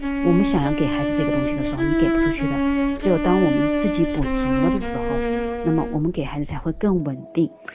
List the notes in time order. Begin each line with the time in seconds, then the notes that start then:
0.00 C#4
0.63 D4
1.77 E4
2.37 C#4
3.02 D4
4.23 C4
4.80 A#3